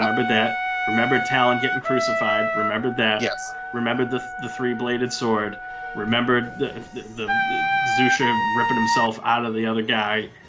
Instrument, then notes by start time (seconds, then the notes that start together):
trumpet
0.00 F#5
1.83 E5
2.74 F#5
7.27 G5
8.20 A#5